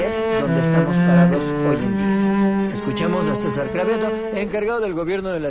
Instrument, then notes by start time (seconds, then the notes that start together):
cello
0.00 A3
0.45 E3
0.87 F3
1.34 D3
1.80 G3
2.72 G#3
3.58 A3